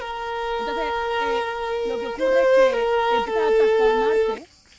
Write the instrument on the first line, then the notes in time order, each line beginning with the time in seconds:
violin
0.00 A#4
2.19 C5
2.73 A#4
3.27 A4